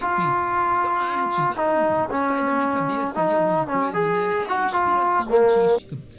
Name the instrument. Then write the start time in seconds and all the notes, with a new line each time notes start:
trombone
0.01 F4
1.56 D#4
2.10 C#4
3.14 D#4
3.67 C#4
3.93 G#4
4.48 F#4
4.72 F4
5.29 A#3